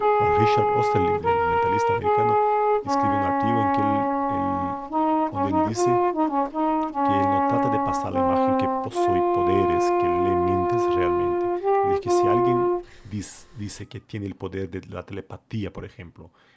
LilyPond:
\new Staff \with { instrumentName = "saxophone" } { \time 4/4 \tempo 4 = 150 gis'2. ais'4~ | ais'4 gis'2 cis'4~ | cis'1~ | cis'16 dis'4 cis'8 dis'8 f'4 dis'8 cis'16~ |
cis'16 dis'4 cis'2~ cis'8.~ | cis'16 c'2 f'4.~ f'16~ | f'1~ | f'4 g'4 f'2 | }